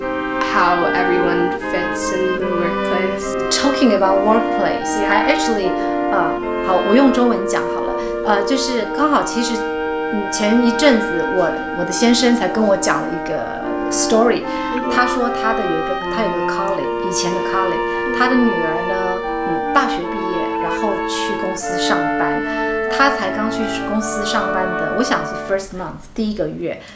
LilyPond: <<
  \new Staff \with { instrumentName = "flute" } { \time 4/4 \tempo 4 = 75 c''4 g'4 c''4 d''4 | dis''4 f''4 g''4 f''4 | dis''4 d''2 g''4~ | g''1~ |
g''2 a''4 g''4 | a''4 ais''2 a''4 | g''4 a''2 f''4 | e''4.~ e''16 d''2~ d''16 | }
  \new Staff \with { instrumentName = "oboe" } { \time 4/4 g'2 gis'8 c''8 b'4 | c''4 ais'2. | c''4 ais'2.~ | ais'1~ |
ais'2 c''8 d''8 dis''4~ | dis''4 d''2.~ | d''4 cis''8. b'16 cis''4 a'4~ | a'4. g'8 fis'2 | }
  \new Staff \with { instrumentName = "clarinet" } { \time 4/4 dis'4 d'4 dis'4 g'4~ | g'4 f'4 dis'4 f'4~ | f'2. dis'4~ | dis'1~ |
dis'4 f'4 dis'8 f'8 g'4 | f'1 | e'8 d'8 e'2 d'4~ | d'8 b8 cis'4 a2 | }
  \new Staff \with { instrumentName = "bassoon" } { \time 4/4 c'4 ais4 gis4 g4 | c'4 d'4 dis'4 d'4 | a4 ais2 dis4~ | dis1 |
dis'4 d'4 c'2 | f4 ais2.~ | ais4 a2 d4 | a4 a,4 d2 | }
>>